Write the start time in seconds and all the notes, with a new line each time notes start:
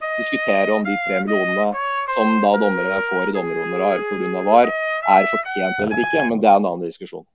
0.01 D#5
0.84 F5
1.26 D#5
1.72 C#5
2.07 C5
2.53 A#4
3.34 G#4
4.62 D#5
5.02 E5
5.44 F#5
5.89 G#5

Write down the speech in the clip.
diskutere om de 3 millionene som da dommere får i dommerhonorar pga. VAR, er fortjent eller ikke, men det er en annen diskusjon.